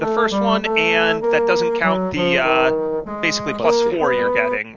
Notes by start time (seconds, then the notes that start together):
0.00 A3
0.30 G3
0.63 A3
1.20 A#3
1.82 F#3
2.15 F3
2.42 D#3
3.05 G#3
3.61 A#3
3.98 B3